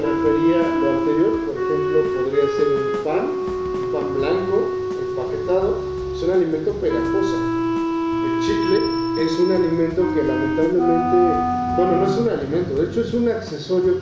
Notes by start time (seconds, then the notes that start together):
0.00 E4
1.52 F#4
2.29 G#4
3.05 F#4
6.87 E4
9.97 D#4
10.74 B3